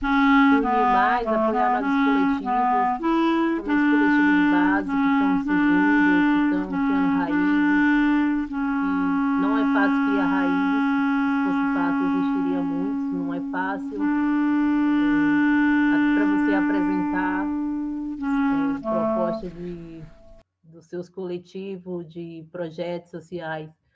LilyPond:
\new Staff \with { instrumentName = "clarinet" } { \time 4/4 \tempo 4 = 99 cis'4 b4 a8 b8 cis'4 | b4 e'4 d'2 | cis'4 d'2 cis'4 | d'2 cis'2~ |
cis'1~ | cis'2. d'4~ | d'1~ | d'2 cis'4 a4 | }